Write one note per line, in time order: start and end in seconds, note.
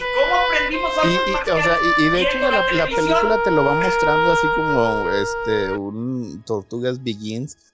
0.00 0.72 B4
0.72 1.44 C5
1.45 2.18 D5
2.20 2.91 C5
2.91 5.78 A#4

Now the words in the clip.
¿Y cómo aprendimos artes Y, y, o marciales? sea, y, y de hecho la, la la televisión. película te lo va mostrando así como este un Tortugas Begins.